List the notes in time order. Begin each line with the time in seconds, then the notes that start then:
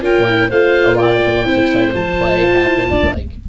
0.00 C#4 F4 A#4 G5
0.27 E4
0.48 A3 F4 C5 F5
0.97 A#3 D5 G5
1.44 C4 E4 C5
1.91 F3 F4 A5
2.41 F4
2.63 E4
2.90 D4 D5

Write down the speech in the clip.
when a lot of the most exciting play happened like